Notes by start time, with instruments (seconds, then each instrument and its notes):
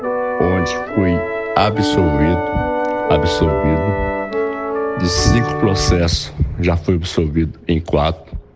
0.00 tuba B3, trombone F#4, horn B4, trumpet D5
0.86 tuba C#4, trombone E4, horn A4, trumpet E5
1.72 trombone D4, tuba D4, trumpet F#5
2.19 tuba C#4
2.57 tuba B3, horn B4
3.04 tuba A3
3.45 tuba G3, trumpet E5
4.28 tuba A3, trombone C#4, horn A4
4.74 trumpet D5
5.15 tuba D3, trombone F#4